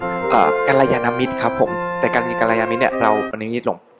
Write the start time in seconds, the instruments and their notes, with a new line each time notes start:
0.00 tuba F3, trombone C4, horn A4, trumpet F5
0.20 tuba G3, horn A#4
0.40 tuba A3, trombone F4, horn C5
0.82 tuba A#3, horn D5, trumpet G5
1.22 tuba C4, trombone E4, horn C5
1.65 tuba F3, trombone F4, trumpet A5
2.47 tuba F4, trumpet C5
2.90 tuba C4, trombone G4, trumpet D#5